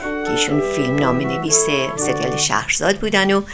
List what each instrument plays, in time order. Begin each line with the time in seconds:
0.00 tuba D4, trombone F#4, horn A4, trumpet F#5
0.24 trombone A4
0.48 tuba G3, trombone G4, horn B4, trumpet E5
0.98 tuba E3
1.23 trombone F#4
1.46 tuba A3, trombone E4, horn A4, trumpet C#5
1.95 tuba D3, trombone F#4, trumpet D5